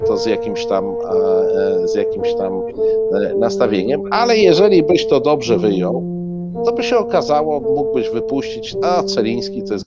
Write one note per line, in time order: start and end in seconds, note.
0.00 1.08 A#3
1.08 2.17 A3
2.18 2.73 A#3
2.76 3.28 A3
3.28 4.37 G3
4.38 5.45 A3
5.45 6.54 F3
6.54 7.61 A#3
7.61 8.70 A3
8.72 9.81 G3